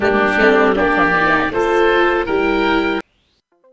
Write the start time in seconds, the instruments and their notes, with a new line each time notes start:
0.00 tuba G3, viola A#3, oboe D4 G4
0.37 tuba A3, viola C4
0.75 tuba A#3, viola D4, oboe G4 D5
1.14 viola D#4
1.50 tuba A3, viola F4, oboe A4 C5
2.25 tuba G3, viola E4, oboe A#4 G5